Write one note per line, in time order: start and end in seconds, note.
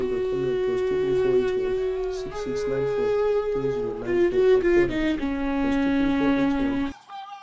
0.00 2.30 F#4
2.31 4.04 G#4
4.06 4.32 F4
4.32 4.61 F#4
4.62 4.89 F4
4.89 5.18 D#4
5.18 6.92 C#4